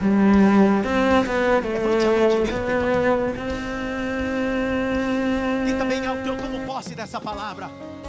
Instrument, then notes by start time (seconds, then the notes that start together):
cello
0.00 G3
0.83 C4
1.25 B3
1.62 A3
2.50 B3
3.36 C4